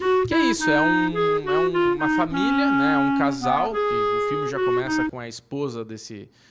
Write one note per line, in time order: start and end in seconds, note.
0.00 0.27 F#4
0.28 0.57 E4
0.57 1.12 D#4
1.12 1.40 G#4
1.43 1.71 F#4
1.71 1.96 F4
1.96 2.25 D#4
2.30 3.39 C#4
3.39 3.67 B3
3.71 4.53 G#4
4.53 4.82 F#4
4.83 5.09 D#4